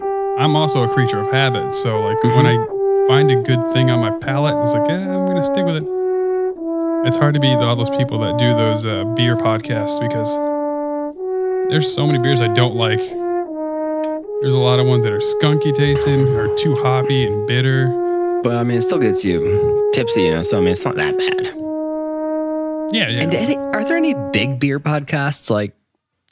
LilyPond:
\new Staff \with { instrumentName = "horn" } { \time 4/4 \tempo 4 = 78 g'2~ g'8 a'4 g'8~ | g'8 e'4 d'4 cis'4 fis'8~ | fis'8 e'4 d'8 cis'8 d'4 e'8~ | e'8 d'2 fis'4 f'8~ |
f'8 fis'8 f'8 dis'4 gis'4.~ | gis'2. f'4 | fis'4 gis'4 ais'8 gis'8 fis'4 | dis'2 cis'2 | }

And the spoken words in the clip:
I'm also a creature of habit. So like Mm-hmm. when I find a good thing on my palate, it's like, yeah, I'm gonna stick with it. It's hard to be all those people that do those uh, beer podcasts because there's so many beers I don't like. There's a lot of ones that are skunky tasting or too hoppy and bitter. But I mean, it still gets you tipsy, you know. So I mean, it's not that bad. Yeah, yeah. And any, are there any big beer podcasts? Like,